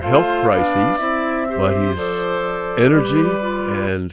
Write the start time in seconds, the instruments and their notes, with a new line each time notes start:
0.00 bassoon A3, clarinet F4, oboe C5, flute F5
0.50 bassoon B3, clarinet D4, oboe D5
0.97 bassoon C4, clarinet E4, flute E5
1.48 clarinet G4, oboe C5
1.94 bassoon F3, clarinet A4, flute D5
2.91 bassoon G3, clarinet G4, oboe B4
3.40 clarinet F4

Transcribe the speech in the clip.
health crises, but his energy and